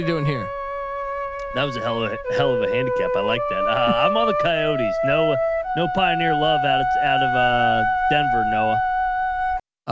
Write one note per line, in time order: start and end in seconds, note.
0.00 2.24 C#5
2.24 3.35 B4
3.35 4.48 D5
4.52 5.62 E5
5.62 9.59 F#5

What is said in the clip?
you doing here? That was a hell of a hell of a handicap. I like that. Uh, I'm on the Coyotes. No, no Pioneer love out of out of uh, Denver. Noah. Uh,